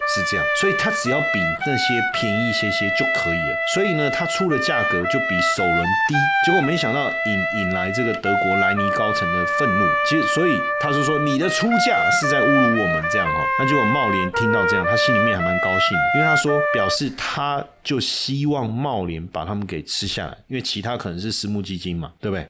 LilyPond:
\new Staff \with { instrumentName = "trumpet" } { \time 4/4 \tempo 4 = 113 d''2 e''4 fis''4 | e''1~ | e''8 d''4 e''4 f''8 a''8 g''8~ | g''8 e''2. f''8~ |
f''8 d''2.~ d''8~ | d''4. dis''8 f''4 d''4 | dis''8 d''8 c''2 ais'4 | d''4 e''4 f''4 d''4 | }